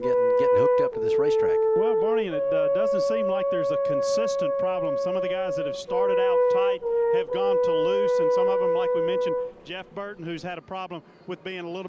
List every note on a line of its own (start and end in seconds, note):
0.00 0.91 B4
0.92 2.28 A4
2.29 5.88 C#5
5.88 6.79 B4
6.81 7.26 A#4
7.27 9.55 B4